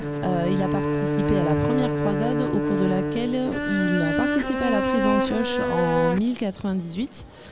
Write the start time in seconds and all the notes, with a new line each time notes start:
0.00 D3
3.52 D4
4.42 C4
5.29 B3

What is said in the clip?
Euh, il a participé à la première croisade au cours de laquelle il a participé à la prise d'Antioche en 1098.